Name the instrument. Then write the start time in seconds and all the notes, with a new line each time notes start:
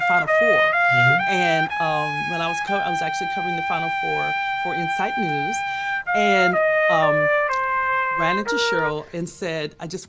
trumpet
0.00 F5
0.26 D#5
0.73 F5
1.19 G5
1.69 G#5
2.66 G5
6.06 F5
6.52 D#5
7.01 D5
7.48 C5
8.45 A#4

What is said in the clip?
Final 4 mm-hmm. and um, when I was co- I was actually covering the Final Four for Insight News, and um, ran into Cheryl and said, I just